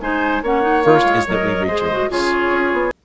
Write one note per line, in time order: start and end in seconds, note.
0.00 0.41 G#3
0.00 0.43 D#4
0.00 0.43 C5
0.00 0.43 G#5
0.41 1.04 A#3
0.41 0.61 C#4
0.41 1.67 C#5
0.41 0.83 F#5
0.61 0.82 D#4
0.83 1.26 F4
0.83 1.25 F5
1.04 1.25 G#3
1.26 1.66 F#3
1.26 1.67 A#4
1.26 2.11 D#5
1.66 2.08 G#3
1.66 1.88 G#4
1.66 2.09 C5
1.91 2.09 F#4
2.09 2.51 C#3
2.09 2.91 F4
2.09 2.91 G#4
2.09 2.91 C#5
2.51 2.72 C#4
2.72 2.91 B3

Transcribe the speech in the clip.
First is that we rejoice.